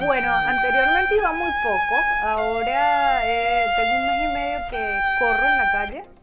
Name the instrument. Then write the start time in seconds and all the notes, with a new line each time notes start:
violin
0.00 G5
1.19 G#5
2.37 F5
4.72 G5